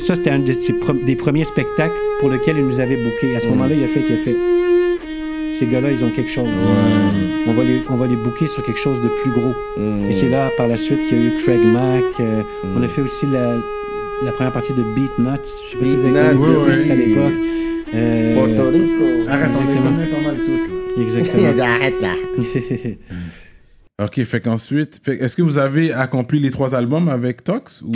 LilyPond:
\new Staff \with { instrumentName = "viola" } { \time 4/4 \tempo 4 = 84 f'2 gis'2 | ais'4 dis'4 f'4 dis'4~ | dis'4 d'4 dis'4 gis'4~ | gis'2 ais'4 dis'4 |
f'8 fis'8 gis'2.~ | gis'2 fis'4 e'4~ | e'4 dis'4 e'4 cis'4 | dis'8 e'8 fis'2. | }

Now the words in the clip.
Ça, c'était un de ses pre- des premiers spectacles pour lequel il nous avait booké. À ce Mm. moment-là, il a fait, il a fait. Ces gars-là, ils ont quelque chose. Hmm. On va les, on va les booker sur quelque chose de plus gros. Hmm. Et c'est là, par la suite, qu'il y a eu Craig Mack. euh, On a fait aussi la, la première partie de Beat Nuts. Je sais pas si vous avez connu oui, Nuts à oui. l'époque. Euh, Porto Rico. Arrête, on les Exactement. connaît pas mal toutes, là. Exactement. Arrête là. Ok, fait qu'ensuite, est-ce que vous avez accompli les trois albums avec Tox ou...